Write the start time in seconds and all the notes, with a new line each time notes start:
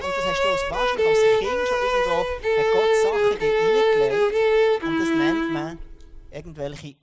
0.00 C#5
0.72 B4
0.96 A4
1.43 B4
2.42 A4
3.12 G#4
3.39 A4
4.09 G#4
4.32 A4
4.81 E4